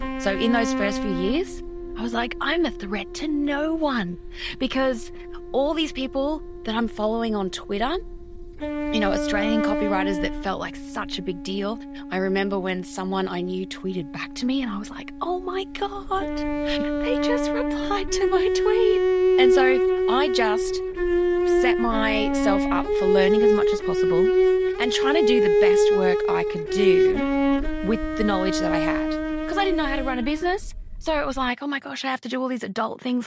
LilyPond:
\new Staff \with { instrumentName = "viola" } { \time 4/4 \tempo 4 = 63 c'4. f'2~ f'8~ | f'1~ | f'4 d'2 cis'4~ | cis'1~ |
cis'4 d'2 fis'4~ | fis'2 f'4 cis'4 | gis'4 fis'4 gis'2 | fis'8 cis'8 dis'2. | }